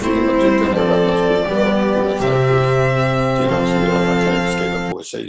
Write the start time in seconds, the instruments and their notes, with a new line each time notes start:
0.00 double bass A3, cello C4, violin E4 C5
0.38 double bass G3
0.71 double bass F3, violin A4 D5
1.45 double bass G3, cello B3, violin G4
2.20 double bass C3, cello C4, violin E5
3.48 double bass F3, violin A4 F5